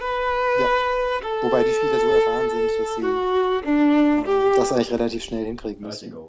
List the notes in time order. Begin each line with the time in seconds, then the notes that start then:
0.00 B4
1.22 A4
3.01 F#4
3.64 D4
4.25 G4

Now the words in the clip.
ja. Wobei die Spieler so erfahren sind, dass sie ähm, das eigentlich relativ schnell hinkriegen Ja, ich denke müssen.